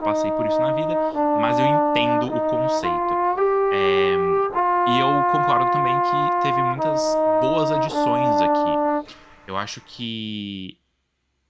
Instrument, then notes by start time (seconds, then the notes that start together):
trombone
0.00 D#4
1.13 D4
2.27 D#4
2.83 F4
3.37 G4
4.53 F4
6.77 D#4
7.91 D4